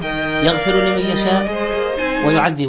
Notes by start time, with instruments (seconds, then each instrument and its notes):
0.00 cello D#3, viola A#4, violin D#5 G5
0.48 cello A#3, violin D5 F5
0.98 cello G3, violin D#5
1.24 violin D5
1.46 cello G#3, viola G#4, violin C5
1.73 cello A#3
1.96 cello C4, viola D#4, violin G#5
2.20 cello G#3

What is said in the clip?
يغفر لمن يشاء ويعذب